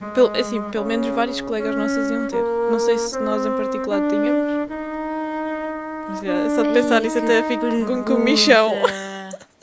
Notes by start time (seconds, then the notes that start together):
0.00 G#3
0.74 C#3
1.58 C#4
2.31 A#3
3.11 C4
3.89 D4
4.68 D#4
6.26 D4
7.01 D#4
7.79 G#3